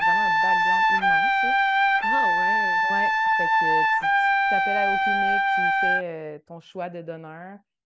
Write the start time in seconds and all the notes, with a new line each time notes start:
0.00 A5
1.01 G5
2.01 A5
4.02 G5